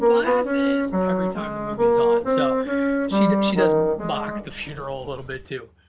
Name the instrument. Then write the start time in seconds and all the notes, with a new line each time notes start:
bassoon
0.00 A#3
0.24 B3
0.44 C#4
0.91 F#3
1.34 G#3
1.76 A#3
2.24 C4
2.65 C#4
3.10 G3
3.54 D#3
3.97 G#3